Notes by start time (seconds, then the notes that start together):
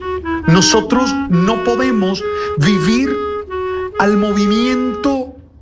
0.00 F#4
0.22 E4
0.41 D#4
0.86 C#4
1.29 F#4
2.16 G#4
2.59 F#4
3.00 G#4
3.47 F#4
3.91 G#4